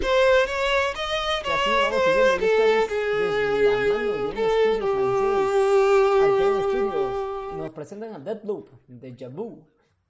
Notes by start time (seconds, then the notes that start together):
0.02 C5
0.46 C#5
0.95 D#5
1.43 C#5
1.90 C5
2.40 A4
2.88 G#4
4.35 A4
4.80 G4